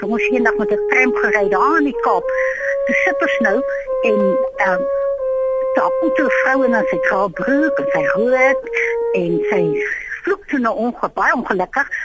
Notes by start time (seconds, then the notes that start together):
0.00 G#4
1.92 A#4
2.21 C5
2.57 C#5
3.85 C5
4.53 C#5
5.17 C5
7.33 C#5
8.29 C5
8.62 A#4
9.24 G#4